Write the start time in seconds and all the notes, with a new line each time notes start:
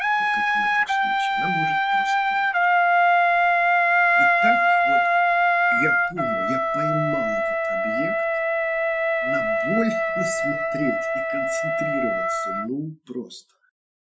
0.00 G#5
0.88 G5
2.53 F5
6.16 E5